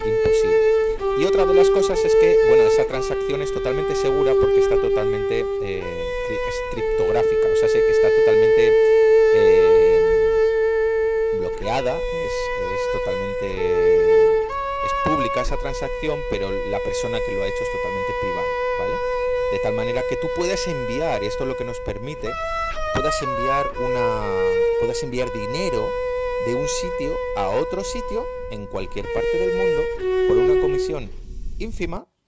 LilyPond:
\new Staff \with { instrumentName = "viola" } { \time 4/4 \tempo 4 = 62 a'4 g'4 a'4 g'4~ | g'2 b'4 a'4~ | a'1 | b'2 a'4 cis''4 |
b'1~ | b'2. e''8 dis''8 | cis''8 b'8 ais'4 b'2~ | b'2 ais'4 fis'4 | }